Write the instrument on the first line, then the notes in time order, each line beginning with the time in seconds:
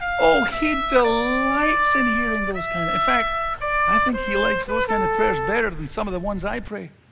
oboe
0.00 F5
0.51 E5
1.03 D5
2.54 E5
3.60 D5
4.13 C5
4.67 B4
4.87 A4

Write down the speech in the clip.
oh, he delights in hearing those kind of. In fact, I think he likes those kind of prayers better than some of the ones I pray.